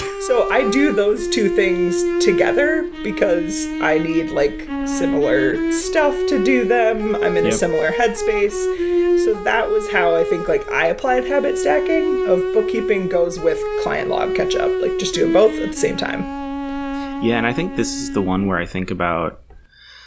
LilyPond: \new Staff \with { instrumentName = "viola" } { \time 4/4 \tempo 4 = 103 g'2 f'2~ | f'4 dis'2. | cis'4 dis'8 e'8 fis'2 | gis'4 ais'4 gis'8 fis'8 f'4 |
gis'2. fis'4~ | fis'2. gis'4 | fis'2 e'8 dis'8 cis'4~ | cis'1 | }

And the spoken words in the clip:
so I do those two things together because I need like similar stuff to do them. I'm in yep. a similar headspace. So that was how I think like I applied habit stacking of bookkeeping goes with client log catch up, like just doing both at the same time. Yeah, and I think this is the one where I think about